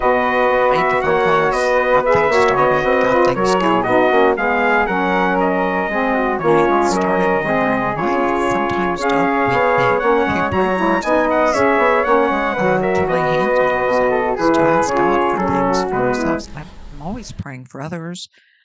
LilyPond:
<<
  \new Staff \with { instrumentName = "trumpet" } { \time 4/4 \tempo 4 = 117 dis''4. e''8 fis''4 dis''4 | e''4 dis''4. cis''4 dis''8~ | dis''8 f''4 fis''4 dis''4.~ | dis''8 cis''4 dis''2 cis''8~ |
cis''4. f''2 fis''8~ | fis''8 ais''4 gis''8 fis''8 e''4 fis''8~ | fis''4 e''8 dis''2~ dis''8 | b'4 cis''4 a'4 b'4 | }
  \new Staff \with { instrumentName = "flute" } { \time 4/4 b'2 cis''4 b'4~ | b'8 cis''4 b'4 ais'8 gis'8 fis'8~ | fis'8 gis'4 ais'2 gis'8 | fis'8 f'4 ais'4 gis'4.~ |
gis'4. cis''2~ cis''8~ | cis''4. dis''4 cis''4.~ | cis''8 b'8 ais'8 b'2 a'8 | gis'2~ gis'8 fis'4 e'8 | }
  \new Staff \with { instrumentName = "saxophone" } { \time 4/4 fis'1 | gis'8 fis'4. f'8 fis'8 e'8 dis'8 | cis'8 b4 cis'2 c'8~ | c'8 cis'2 c'4 f'8~ |
f'4. gis'2 cis'8~ | cis'8 fis'8 e'8 dis'4 gis'4 cis'8~ | cis'8 fis'2.~ fis'8 | e'4 f'4 cis'4 b4 | }
  \new Staff \with { instrumentName = "bassoon" } { \time 4/4 b,4 b4 ais4 b4~ | b8 ais8 b8 c'4 fis4 b8 | ais8 gis4 fis2 gis8~ | gis8 ais8 gis8 fis4 gis4 cis8~ |
cis4. cis'4 b4 ais8 | gis8 fis4 b4 cis'8 b8 ais8 | gis8 fis4 b4. b,4 | e4 cis4 fis4 gis4 | }
>>